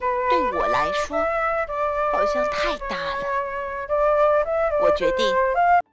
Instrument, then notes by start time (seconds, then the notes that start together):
flute
0.01 B4
0.51 D5
1.11 E5
1.67 D5
2.79 C#5
3.88 D5
4.44 E5
4.70 D5
5.00 C5
5.54 F5